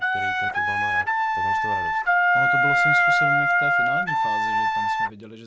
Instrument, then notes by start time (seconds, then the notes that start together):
trumpet
0.00 F#5
0.53 G#5
1.06 A5
2.05 F5
4.06 A5